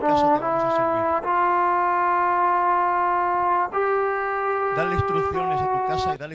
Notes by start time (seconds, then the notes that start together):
0.00 D4
0.40 E4
1.23 F4
3.72 G4
5.34 F#4